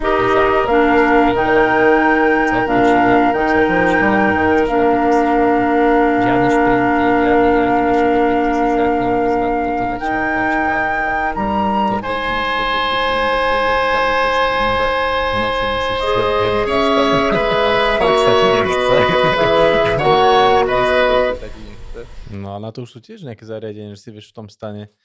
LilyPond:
<<
  \new Staff \with { instrumentName = "flute" } { \time 4/4 \tempo 4 = 90 dis''4 f''4 g''2 | f''4 g''2 f''4~ | f''1~ | f''2. g''4~ |
g''4 ais''4 gis''2~ | gis''1 | dis''4 e''2. | dis''4 e''4 fis''4 dis''4 | }
  \new Staff \with { instrumentName = "oboe" } { \time 4/4 ais'1~ | ais'1~ | ais'1~ | ais'1~ |
ais'2 c''2~ | c''1~ | c''4 cis''4 b'4 cis''4 | b'2 cis''4 b'4 | }
  \new Staff \with { instrumentName = "clarinet" } { \time 4/4 g'4 d'4 dis'2 | d'4 dis'2 d'4~ | d'1~ | d'2. dis'4~ |
dis'1~ | dis'1 | gis'2. fis'4~ | fis'4 gis'4 fis'2 | }
  \new Staff \with { instrumentName = "bassoon" } { \time 4/4 dis'4 ais4 dis2 | ais,4 dis8 f8 g8 dis8 ais4~ | ais1~ | ais2. dis'4~ |
dis'4 g4 gis2~ | gis1~ | gis4 cis'4 gis4 ais4 | b4 e4 ais4 b4 | }
>>